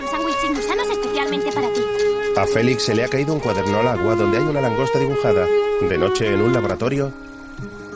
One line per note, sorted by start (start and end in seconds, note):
0.00 0.55 C#5
0.55 3.38 G#4
3.40 3.95 A#4
3.95 4.51 F4
4.54 5.09 A#4
5.09 5.93 G#4
5.93 6.22 F#4
6.24 6.81 F4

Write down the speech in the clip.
un sándwich sin gusanos especialmente para ti. A Félix se le ha caído un cuaderno al agua donde hay una langosta dibujada. De noche en un laboratorio,